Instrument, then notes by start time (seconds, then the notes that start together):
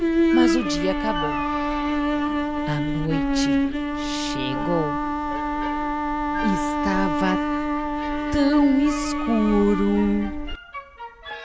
viola
0.00 E4
0.63 D4
3.09 C#4
3.72 D4